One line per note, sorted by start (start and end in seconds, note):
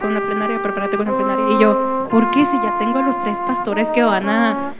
0.00 1.04 G4
1.05 2.09 C4
2.09 3.67 F4
3.70 4.22 D#4
4.22 4.73 C#4